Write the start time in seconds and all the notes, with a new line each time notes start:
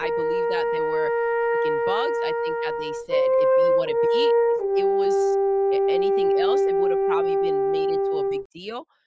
0.00 A#4
3.09 C5
3.85 A#4
4.59 G4